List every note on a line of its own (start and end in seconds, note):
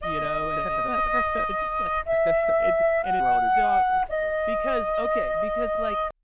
0.01 2.04 D#5
2.05 3.03 E5
3.03 4.04 F#5
4.08 6.11 D#5